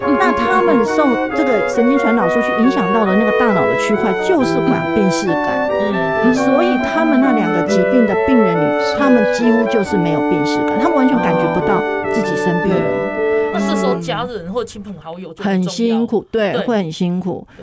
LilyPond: <<
  \new Staff \with { instrumentName = "trumpet" } { \time 4/4 \tempo 4 = 137 cis''2 fis''4 f''4 | fis''8 f''8 dis''4 cis''4 dis''4 | e''4 fis''4 g''2 | a''4 ais''8 a''4 g''4.~ |
g''8 fis''4 e''2 fis''8~ | fis''8 gis''4 a''8 g''8 fis''4.~ | fis''4. g''4 fis''4 e''8 | a''4 e''2. | }
  \new Staff \with { instrumentName = "horn" } { \time 4/4 gis'4 ais'4. c''8 cis''4~ | cis''4 b'4 ais'4 b'4~ | b'4 a'4 g'4 b'4 | d''4. e''4 d''4 e''8~ |
e''4 d''4. cis''4 d''8~ | d''4. cis''4 a'4.~ | a'4. b'4 fis'8 g'8 a'8~ | a'4 b'4 a'4. g'8 | }
  \new Staff \with { instrumentName = "trombone" } { \time 4/4 f'2 fis'4 gis'4 | fis'1 | e'4. dis'8 e'2 | fis'4 g'4. fis'4 e'8~ |
e'8 fis'8 a'8 b'4 a'4.~ | a'8 b'4 e'4 d'4.~ | d'1~ | d'2. cis'4 | }
  \new Staff \with { instrumentName = "tuba" } { \time 4/4 cis'4 ais4 dis'4 cis'8 b8 | ais4 b4 fis4 b8 a8 | gis4 fis4 e4 e'4 | d'8 c'8 b8 c'8 a8 b4 cis'8~ |
cis'8 d'4 g4 a4 d'8 | cis'8 b4 a4 d'4.~ | d'8 cis'4 b4 a4 g8 | fis4 g4 a2 | }
>>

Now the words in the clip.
那他们受这个神经传导素去影响到的那个大脑的区块，就是管病视感的，嗯，所以他们那两个疾病的病人女，他们几乎就是没有病视感，他们完全感觉不到自己生病了。那这时候家人或亲朋好友就很辛苦，对，会很辛苦。